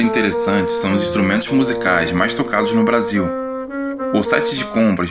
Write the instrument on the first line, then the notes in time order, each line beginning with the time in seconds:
bassoon
0.00 A3
0.29 A#3
0.87 F3
1.45 A#2
2.56 A#3
3.14 C4
3.67 C#4
3.98 C4
4.24 A#3
4.56 G#3